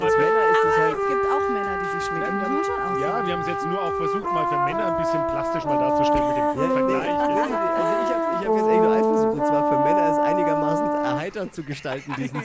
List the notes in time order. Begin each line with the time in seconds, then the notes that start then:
0.00 A4
0.94 G4
4.24 F4
4.70 E4
5.63 D4
6.55 C4
7.02 D4
7.50 E4
8.44 A3
9.37 D4